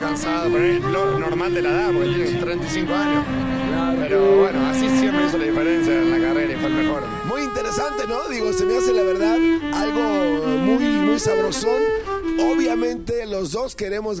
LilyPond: \new Staff \with { instrumentName = "viola" } { \time 4/4 \tempo 4 = 147 d'8 dis'8 f'4 g'4 f'4~ | f'2~ f'8 dis'8 d'4 | c'2 g4 c'4~ | c'8 d'8 e'2. |
dis'4 gis'2.~ | gis'8 fis'2 e'4 d'8~ | d'4. c'4 d'4 a'8~ | a'16 c'16 a'4 g'8 e'2 | }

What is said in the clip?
cansado, pero es lo normal de la edad, porque tiene 35 años. Pero bueno, así siempre hizo la diferencia en la carrera y fue el mejor. Muy interesante, ¿no? Digo, se me hace la verdad algo muy, muy sabrosón. Obviamente los dos queremos